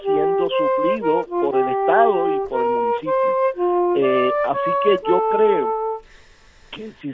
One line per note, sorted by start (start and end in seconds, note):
0.00 0.49 G4
0.49 0.99 C5
1.00 1.25 A#4
1.26 1.48 F4
1.48 2.48 G4
2.50 3.00 A#4
3.05 3.53 C5
3.53 4.00 F4
4.00 4.50 D5
4.50 5.00 C#5
5.02 6.02 A4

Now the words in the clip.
siendo suplido por el Estado y por el municipio. Así que yo creo que si